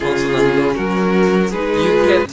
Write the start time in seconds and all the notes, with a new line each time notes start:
0.00 C#3 C#4 F4 G#4
0.75 F#3 F#4 A#4
1.50 G#3 D#4 G#4 B4
1.88 F4